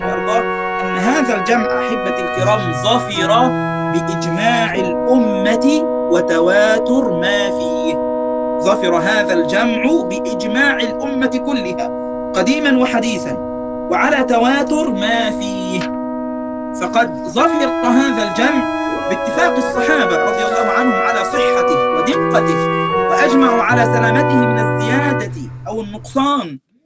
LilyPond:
<<
  \new Staff \with { instrumentName = "trumpet" } { \time 4/4 \tempo 4 = 76 cis''2 dis''2 | gis''2 fis''2~ | fis''1~ | fis''1~ |
fis''1~ | fis''2 gis''2~ | gis''4 fis''4 e''4 d''4 | cis''2 b'2 | }
  \new Staff \with { instrumentName = "horn" } { \time 4/4 ais'2 b'2~ | b'1~ | b'1~ | b'1~ |
b'1~ | b'1 | cis''2. b'4~ | b'4 ais'4 fis'2 | }
  \new Staff \with { instrumentName = "trombone" } { \time 4/4 fis'1 | e'2 dis'2~ | dis'1~ | dis'1~ |
dis'1~ | dis'2 e'2~ | e'4 fis'2. | g'4 fis'8 e'8 d'2 | }
  \new Staff \with { instrumentName = "tuba" } { \time 4/4 fis2 b4 b,4 | e2 b2~ | b1~ | b1~ |
b1~ | b2 e'4~ e'16 dis'8. | cis'8 b8 ais2 b4 | e4 fis4 b,2 | }
>>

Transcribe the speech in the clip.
وأرضاه أن هذا الجمع أحبة الكرام ظفر بإجماع الأمة وتواتر ما فيه. ظفر هذا الجمع بإجماع الأمة كلها قديما وحديثا وعلى تواتر ما فيه. فقد ظفر هذا الجمع باتفاق الصحابة رضي الله عنهم على صحته ودقته وأجمعوا على سلامته من الزيادة أو النقصان